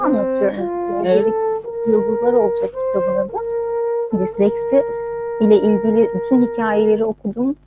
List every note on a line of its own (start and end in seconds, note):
0.00 0.54 C4
0.57 1.08 F4
1.08 1.62 A4
1.64 2.73 A#4
2.73 3.27 C5
3.29 4.10 A#4
4.10 4.33 A4
4.33 7.05 A#4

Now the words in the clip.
anlatıyorum. Evet. Yıldızlar olacak kitabın adı. Disleksi ile ilgili bütün hikayeleri okudum.